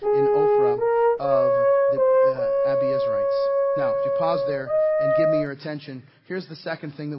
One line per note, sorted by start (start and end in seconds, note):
0.02 0.78 G#4
0.78 1.17 A#4
1.21 1.96 C#5
1.96 2.34 C5
2.36 4.66 C#5
4.66 5.44 D#5